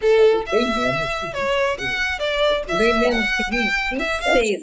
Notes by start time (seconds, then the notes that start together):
0.01 A4
0.46 E5
1.33 C#5
1.78 F#5
2.19 D5
2.68 E5
3.10 F#5
3.51 G5
3.99 E5
4.20 F5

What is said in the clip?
Talvez bem menos que 20. É bem menos que 20? 26